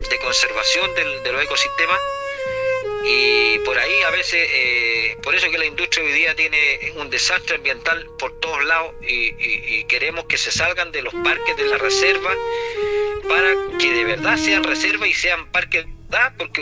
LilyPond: \new Staff \with { instrumentName = "violin" } { \time 4/4 \tempo 4 = 127 c''2. cis''4~ | cis''4 c''4 gis'2 | cis''4 ais'2.~ | ais'1~ |
ais'1~ | ais'2.~ ais'8 f'8 | ais'8 gis'8 g'4 ais'4 gis'4 | g'4 f'4 dis'2 | }